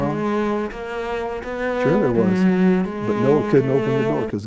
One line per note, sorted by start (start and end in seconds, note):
0.00 0.70 G#3
0.71 1.43 A#3
1.43 2.15 B3
2.16 2.84 F#3
2.84 3.56 G#3
3.56 4.28 A3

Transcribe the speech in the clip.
on? Sure, there was. But Noah couldn't open the door because